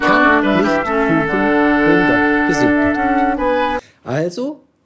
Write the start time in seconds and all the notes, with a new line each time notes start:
0.00 B3 D4 F#4 D5
0.23 A3
0.42 G3 B4 E5
0.63 E3 G4
0.84 A3 C#4 A4
1.26 D3 D4 F#5
2.51 D4
2.74 E5
2.93 C#4 F#5
3.37 B3 B4 G#5